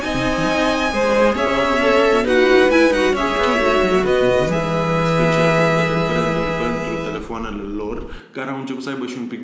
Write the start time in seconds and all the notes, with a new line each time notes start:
0.00 C4 D#4 D#5 G#5
0.91 G#3 G#4 C5
1.35 C#4 C#5 E5
1.81 A4
2.23 D#4 F#4 B4 F#5
2.69 E4 G#5
2.90 D#4 F#4 F#5
3.12 C#4 G#4 C#5 E5
3.37 B3
3.57 A3 F#4
3.82 F#3
4.03 B3 B4 D#5
4.47 E3 G#4 E5